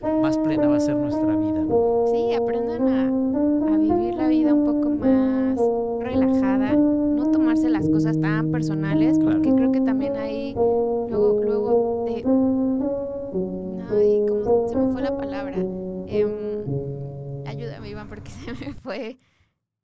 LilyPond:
\new Staff \with { instrumentName = "tuba" } { \time 4/4 \tempo 4 = 108 dis'4 d'4 dis'4 ais4~ | ais4 c'4 d'8 dis'8 f'8 dis'8 | d'4 c'4 ais4 c'4 | d'4 dis'4 dis2 |
dis'4 c'4 cis'4 ais4 | gis4 ais4 c'4 cis'4 | fis4 gis4 ais8 c'8 cis'4 | fis4 gis4 cis2 | }